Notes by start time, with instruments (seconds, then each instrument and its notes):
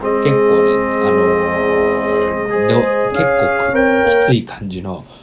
0.00 tuba G#3, trombone C4, horn G#4, trumpet D#5
2.49 trombone G#4, horn C5
3.11 tuba C#4, horn C#5, trumpet F5
3.72 tuba C4, trombone A#4, trumpet G5
4.03 tuba A#3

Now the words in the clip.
結構ねあのー、結構きつい感じの